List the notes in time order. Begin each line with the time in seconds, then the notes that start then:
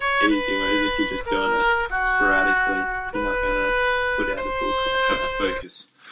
0.00 C#5
0.29 B4
1.26 A#4
1.90 F#4
3.13 B4
4.36 C5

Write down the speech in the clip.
easy. Whereas if you're just doing it sporadically, you're not going to put out a book like have the focus?